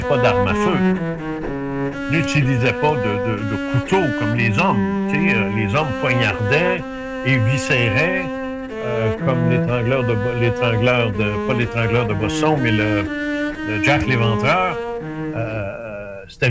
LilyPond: \new Staff \with { instrumentName = "cello" } { \time 4/4 \tempo 4 = 124 b4 gis8 fis8 e8 dis8 cis4 | cis'4 b2 cis'4 | d'4 g2. | c'4 b4 c'2~ |
c'2 a4 e4 | b2. gis4 | ais4 dis4 dis'4 d'4 | dis'4 gis4 ais4 dis4 | }